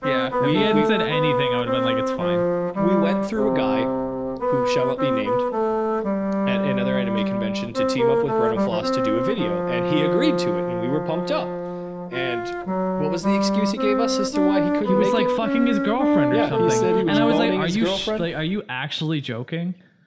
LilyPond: \new Staff \with { instrumentName = "bassoon" } { \time 4/4 \tempo 4 = 109 c'8 b8 a4 b4 c'4 | f4 g4 c2 | b4 c'8 b8 a4 g4~ | g2 c'8 ais8 a8 g16 f16 |
c'4 f2.~ | f2 f'4 fis4 | g4 c'4 d'4 b4 | cis'4 d'4 a4 d'4 | }